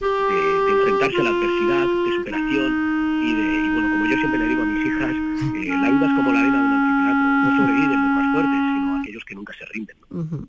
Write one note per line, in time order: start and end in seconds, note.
0.01 1.11 G4
1.11 2.24 F4
2.30 5.66 D#4
5.66 9.06 C#4